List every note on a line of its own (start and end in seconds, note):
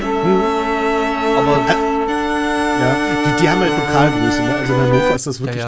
0.00 2.07 A3
0.00 2.07 C#4
0.00 4.65 A4
0.00 2.07 E5
2.07 3.62 D4
2.07 5.17 D4
2.07 4.91 F#5
3.65 4.13 D3
4.13 4.65 D4
4.65 5.17 B3
4.65 5.17 B4
4.92 5.17 G5